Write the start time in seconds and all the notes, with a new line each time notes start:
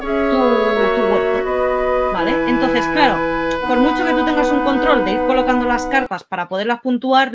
0.00 C#4 G#4 C#5 E5
0.37 B3
0.74 A#3 F#4
1.44 B3 B4 D#5
2.14 E3 E4 G#5
3.59 B3 D#4 F#5